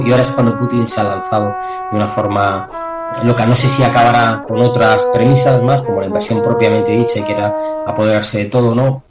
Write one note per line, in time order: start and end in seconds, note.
0.00 0.90 C#4
0.90 2.69 F#4
2.71 3.58 E4
3.58 4.48 C#4
4.48 5.82 B3
5.82 6.04 A#3
6.05 6.28 G#3
6.28 7.17 A#3
7.18 8.07 D#4